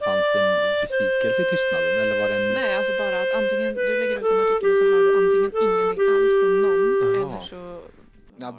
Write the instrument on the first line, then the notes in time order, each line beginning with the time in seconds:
clarinet
0.00 D5
0.89 C5
3.74 B4
4.20 A4
4.61 G4
5.51 A4
5.96 G4